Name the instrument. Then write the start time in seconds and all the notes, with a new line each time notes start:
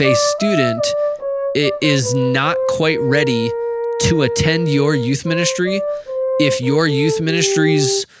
horn
0.02 D5
0.38 E5
0.78 D5
1.19 C#5
1.62 D5
1.81 C5
2.02 B4
2.43 C5
2.83 A#4
5.23 C5
5.64 D5
6.06 C5
6.62 A#4
6.85 A4
7.24 G4